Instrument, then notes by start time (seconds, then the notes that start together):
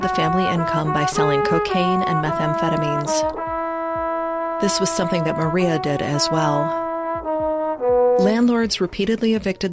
trombone
0.00 F#4
0.57 E4
0.85 F#4
1.15 G#4
1.68 F#4
2.27 E4
3.05 D#4
3.36 E4
5.58 F#4
6.12 E4
7.23 D#4
7.78 B3